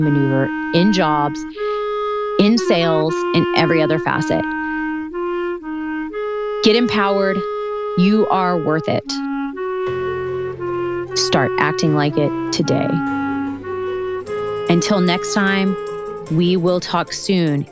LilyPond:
\new Staff \with { instrumentName = "clarinet" } { \time 4/4 \tempo 4 = 118 dis'2. gis'4~ | gis'4 fis'16 f'16 fis'8 f'2 | dis'2 f'4 dis'4 | gis'1~ |
gis'4.~ gis'16 cis'4 fis'4~ fis'16~ | fis'8. f'4 fis'2 e'16~ | e'8. cis'2 fis'4~ fis'16 | gis'1 | }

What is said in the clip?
maneuver in jobs, in sales, in every other facet. Get empowered. You are worth it. Start acting like it today. Until next time, we will talk soon.